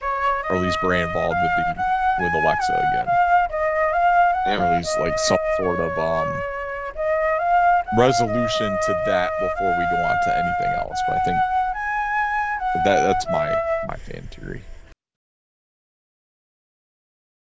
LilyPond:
\new Staff \with { instrumentName = "flute" } { \time 4/4 \tempo 4 = 138 cis''4 dis''2 f''4 | fis''4 gis''4 fis''4 f''4 | dis''4 f''4 fis''8 f''8 dis''4~ | dis''4 cis''2. |
dis''4 f''4 fis''8 f''8 dis''4~ | dis''2 f''2~ | f''4 fis''2 gis''4~ | gis''4 fis''4. e''4. | }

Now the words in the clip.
or at least Bray involved with the with Alexa again, or at least like some sort of um resolution to that before we go on to anything else. But I think that that's my my fan theory.